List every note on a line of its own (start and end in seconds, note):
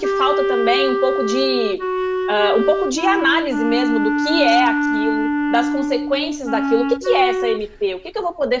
0.00 1.75 G4
1.76 2.35 F#4
2.36 2.93 G4
2.93 3.47 E4
3.47 6.39 D4
6.42 7.00 C#4
7.01 7.59 F#4